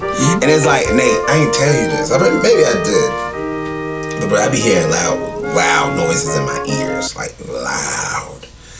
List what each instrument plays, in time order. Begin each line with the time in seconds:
0.00 tuba G3, trombone G4, horn A#4, trumpet D5
0.20 trombone F4, horn A4
0.40 tuba C4, trombone D#4, horn G4, trumpet D#5
0.60 tuba A#3, trombone D4
0.84 tuba A3, trombone F4, horn C5, trumpet F5
1.05 trumpet D#5
1.22 tuba A#3, horn A#4, trumpet D5
1.65 tuba D#3, trombone D#4, trumpet G5
1.89 trombone D4
2.09 tuba F3, trombone C4, horn A4, trumpet F5
2.47 tuba G3, trombone G4, horn A#4, trumpet D#5
2.73 tuba A3
2.91 tuba A#3, trombone F4, trumpet D5
3.32 tuba D#3, trombone G4, trumpet D#5
4.57 tuba G#3, trombone G#4, horn C5
4.79 tuba A#3
5.00 tuba C4, trombone D#4, horn G#4
5.23 tuba G#3
5.42 tuba C#4, trombone C#4, trumpet F5
5.83 tuba C#3
6.24 tuba C#4, trombone F4, trumpet D#5
6.46 trumpet C#5
6.66 tuba C4, trombone D#4, trumpet D#5
6.87 trumpet F5